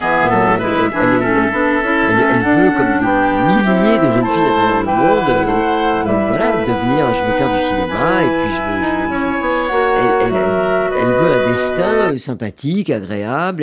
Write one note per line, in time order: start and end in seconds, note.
0.00 0.32 E3
0.00 0.59 B3
0.00 0.29 G#4
0.00 2.40 E5
0.29 0.61 F#3
0.29 0.58 A4
0.58 0.91 G#3
0.58 0.91 E4
0.58 0.88 B4
0.92 1.23 E3
0.92 1.20 D4
0.92 1.19 G#4
1.19 1.52 A3
1.19 1.51 C#4
1.19 3.00 A4
1.51 1.82 B3
1.51 1.82 D4
1.82 2.11 C#4
1.82 2.12 E4
2.11 2.42 A3
2.11 2.42 C#4
2.40 3.63 D4
2.40 2.72 D4
2.40 3.01 F#5
2.72 3.02 C#4
3.00 3.64 B3
3.00 4.21 G4
3.00 3.62 G5
3.64 4.25 C4
3.64 7.26 E4
3.64 4.21 E5
4.21 4.83 A3
4.21 4.84 C5
4.21 4.82 A5
4.83 5.44 E3
4.83 5.46 B4
4.83 5.14 G5
5.14 6.05 F#5
5.45 6.06 A3
5.45 6.04 C5
6.04 6.36 G3
6.04 9.07 B4
6.04 6.65 E5
6.37 6.66 A3
6.66 7.88 B3
6.66 7.87 F#5
7.26 7.86 D#4
7.88 8.49 E3
7.88 9.69 E4
7.88 9.67 G#5
8.49 8.79 E4
8.80 9.08 D#4
9.08 9.39 C#4
9.08 10.32 C#5
9.41 9.71 B3
9.67 10.29 A#3
9.67 12.12 F#4
9.67 10.27 F#5
10.29 10.90 F#3
10.29 10.90 A#4
10.29 10.90 E5
10.90 11.51 B3
10.90 11.81 B4
10.90 12.11 D#5
11.51 12.11 B2
11.82 12.12 A4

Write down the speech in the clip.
euh, elle, est, elle, veut, comme des milliers de jeunes filles à travers le monde, voilà, devenir. Je veux faire du cinéma et puis je veux, je veux, je elle, veut un destin euh, sympathique, agréable.